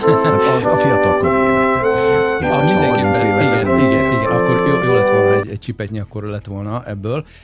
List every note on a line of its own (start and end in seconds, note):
0.00 0.61 A3
0.00 0.61 C4
0.00 0.30 E4
0.00 0.62 A4
0.30 0.60 F#4
0.62 1.22 B3
0.62 1.21 D4
0.62 1.81 G4
0.62 1.23 D5
1.21 2.41 C4
1.21 1.81 C4
1.21 1.83 E5
1.81 2.40 A3
1.81 2.42 A4
1.81 2.43 F#5
2.40 3.61 B3
2.40 3.62 D4
2.40 4.22 G4
2.40 3.03 G5
3.03 3.64 F5
3.65 4.84 C4
3.65 4.26 C4
3.65 4.25 E5
4.22 4.85 F3
4.22 4.83 A4
4.22 5.43 D5
4.84 5.43 G3
4.84 5.43 B3
4.84 5.43 G4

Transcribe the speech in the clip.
Hát a, a fiatalkor ének, tehát ez képest, a, mindenképpen, 30 évvel igen, igen, ez. igen, akkor jó, jó lett volna, ha egy, egy csipetnyi akkor lett volna ebből,